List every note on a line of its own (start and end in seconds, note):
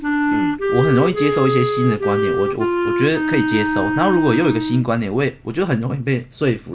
0.00 0.57 D4
0.58 1.12 G4
1.12 1.98 G#4
1.99 2.56 G4
2.57 3.11 F4
3.11 4.83 D#4